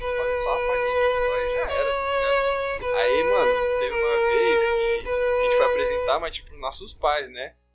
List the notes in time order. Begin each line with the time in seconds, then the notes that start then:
0.00 B4
1.68 C#5
2.81 B4
3.89 A#4
5.05 B4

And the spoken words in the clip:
Vou fazer só uma palhinha aqui só e já era, tá ligado? Aí, mano, teve uma vez que a gente foi apresentar, mas, tipo, nossos pais, né?